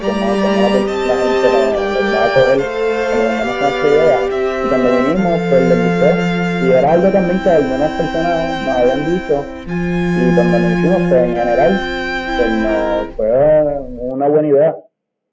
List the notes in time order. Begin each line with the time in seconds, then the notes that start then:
0.00 G3 G4 D5 A#5
0.85 C4 D#5 A5
1.72 A#3 D5 G5
2.57 A3 A4 C5 F5
3.41 B3 G4 D5
4.30 C4 C5 E5
5.15 F3 A4 F5
6.87 C4 E4 G5
9.66 F3 F4 G#5
11.35 C4 G5
12.25 E4
12.66 A#4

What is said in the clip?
cómo, cómo la, la gente nos, va a coger cuando vengamos con esta idea. Y cuando vinimos, pues les gustó. Y era algo también que algunas personas nos habían dicho. Y cuando nos hicimos, pues en general, pues nos fue una buena idea.